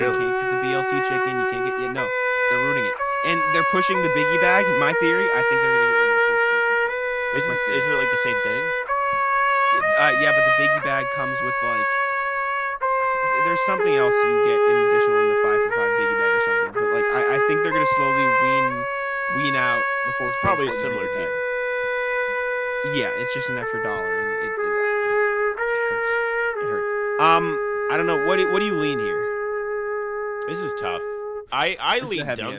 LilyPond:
\new Staff \with { instrumentName = "trumpet" } { \time 4/4 \tempo 4 = 61 fis'2 b'4 cis''4 | b'4 ais'2 b'4~ | b'4 cis''4 dis''4 cis''4~ | cis''4 c''4 gis'2 |
ais'4 gis'4 c''4 cis''4~ | cis''4 b'2. | a'4 gis'4 ais'4 gis'4~ | gis'1 | }